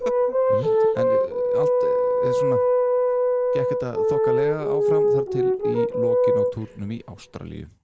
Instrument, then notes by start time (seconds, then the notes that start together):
horn
0.00 B4
0.31 C5
0.62 A4
0.95 C5
1.30 B4
3.93 A4
4.59 G#4
5.26 F#4
5.59 G#4
5.74 A#4
5.90 B4